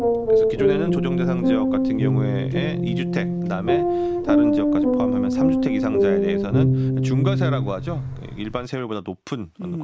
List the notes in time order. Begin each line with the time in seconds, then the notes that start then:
0.00 A#3
0.25 A3
0.58 G3
0.85 F3
1.42 C4
1.99 C3
2.52 F3
3.67 F4
4.27 D4
4.83 B3
5.36 C4
5.92 G3
6.52 C3